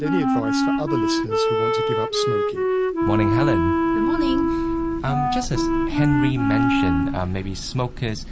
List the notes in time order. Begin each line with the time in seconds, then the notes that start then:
0.00 C#4
0.20 C4
0.40 C#4
0.83 E4
1.27 A4
2.10 G#4
2.52 F#4
2.93 E4
5.03 B3
5.52 E4
5.90 D4
6.32 C#4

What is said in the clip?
any advice for other listeners who want to give up smoking. Morning, Helen. Good morning. Um, just as Henry mentioned, uh, maybe smokers